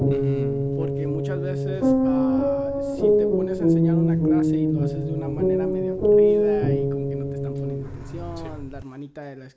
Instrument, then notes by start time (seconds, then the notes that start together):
tuba
0.00 C#3
1.81 C4
2.38 C#4
3.00 G#3
3.30 F#3
3.60 E3
4.20 D#3
4.77 C#3
5.38 F#3
6.01 G#3
6.62 C#3